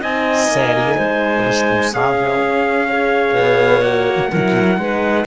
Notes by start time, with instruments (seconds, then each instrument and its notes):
0.00 cello C4, horn D#4, clarinet D#5, trumpet G#5
0.47 cello A#3
0.96 cello G#3, clarinet C5
1.92 horn C#4, cello C#4, clarinet G#4, trumpet F5
2.88 horn G#4, clarinet C#5
3.39 cello B3
3.82 cello A#3, horn F#4, trumpet F#5
4.30 cello F#3, horn E4, clarinet A#4
4.77 cello G#3, horn D#4, clarinet B4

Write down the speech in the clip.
séria, responsável. Uh, e porquê?